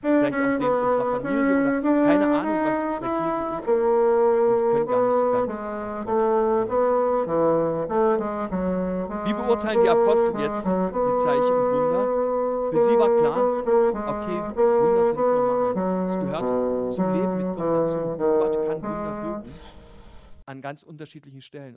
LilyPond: \new Staff \with { instrumentName = "bassoon" } { \time 4/4 \tempo 4 = 99 d'8 cis'8 b4 cis'4 d'4 | dis'4 e'4 ais2 | b4 gis4 a4 b4 | e4 a8 gis8 fis4 gis4 |
ais4 gis8 fis8 b2~ | b4 ais4 b8 ais8 gis4 | ais4 b4 fis4 b,4 | fis4 e4 dis4 gis4 | }